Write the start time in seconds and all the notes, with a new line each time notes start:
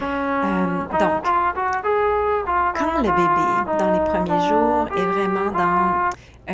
0.00 C#4
0.92 D#4
1.24 F4
1.55 F#4
1.83 G#4
2.46 F4
2.74 E4
3.06 F4
3.66 D#4
4.27 D4
4.90 G4
5.53 F4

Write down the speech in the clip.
Euh, donc, quand le bébé, dans les premiers jours, est vraiment dans